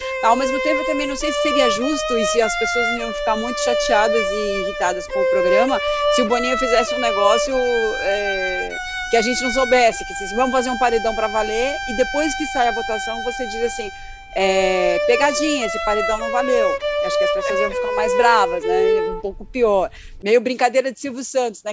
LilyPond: \new Staff \with { instrumentName = "violin" } { \time 4/4 \tempo 4 = 100 c''2 d''4 dis''4 | f''4 d''2.~ | d''8 c''4 d''4 e''4 d''8~ | d''8 g''2 fis''4.~ |
fis''8 g''2.~ g''8~ | g''1 | d''2 e''4 cis''4 | d''4 cis''8 b'4. a'4 | }